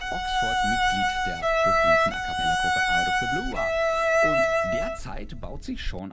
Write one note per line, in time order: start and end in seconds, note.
0.00 1.42 F#5
1.42 2.10 E5
2.10 3.53 F#5
3.56 4.98 E5